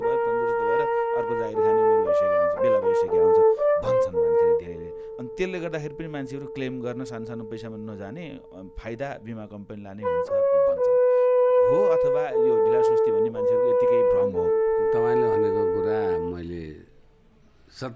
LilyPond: \new Staff \with { instrumentName = "horn" } { \time 4/4 \tempo 4 = 117 ais'2. a'4 | d''4 c''8 ais'8 a'4 d''8 c''8 | ais'4 a'2.~ | a'1~ |
a'2.~ a'8 b'8 | cis''4 b'2. | a'2 b'2 | a'1 | }